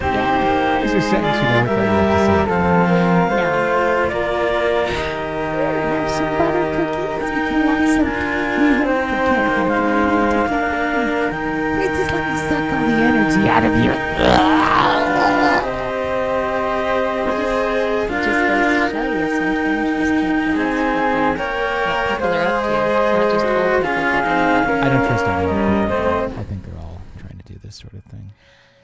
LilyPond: <<
  \new Staff \with { instrumentName = "clarinet" } { \time 4/4 \tempo 4 = 73 c''4. d''8 e''4 f''4~ | f''4 d''4 dis''2~ | dis''8. g''4 gis''4 g''4 f''16~ | f''4.~ f''16 g''2~ g''16~ |
g''2 f''4 dis''4~ | dis''2 f''4 g''4~ | g''4 gis''4 g''4 f''8 dis''8~ | dis''4 f''2 dis''4 | }
  \new Staff \with { instrumentName = "flute" } { \time 4/4 g'4 gis'4 ais'4 a'8 ais'8 | c''4 ais'2.~ | ais'2~ ais'8. c''4~ c''16~ | c''8. ais'2.~ ais'16~ |
ais'2 b'4 c''4~ | c''2 ais'2~ | ais'4 gis'4 cis''4 c''4~ | c''4 gis'4 ais'4. c''8 | }
  \new Staff \with { instrumentName = "cello" } { \time 4/4 dis'4. f'8 g'4 c'4 | f'2 g'2~ | g'8. dis'4 f'4 dis'4~ dis'16~ | dis'8. d'4 dis'2~ dis'16~ |
dis'2 f'4 g'4~ | g'4 gis'4 f'4 dis'4~ | dis'2 ais'4 gis'4~ | gis'8 fis'8 f'8 dis'8 cis'4. c'8 | }
  \new Staff \with { instrumentName = "cello" } { \time 4/4 c'8 ais8 gis4 g4 f4 | a4 ais4 dis2~ | dis8. dis'4 d'4 c'8. ais16 gis16~ | gis8. ais4 dis2~ dis16~ |
dis8. dis'4~ dis'16 d'4 c'4~ | c'2 d'4 dis'4~ | dis'4 c'4 ais4 gis4~ | gis4 cis'8 c'8 cis'8 ais8 g8 a8 | }
>>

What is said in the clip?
Yeah. There's a sentence you never thought you'd have to say out loud. No. Here, have some butter cookies. We can watch some reruns of Gilligan's Island together. And here, just let me suck all the energy out of you. You just just goes to show you sometimes you just can't guess what they're what people are up to. Not just old people, but anybody. I don't trust any old people at all. I think they're all trying to do this sort of thing.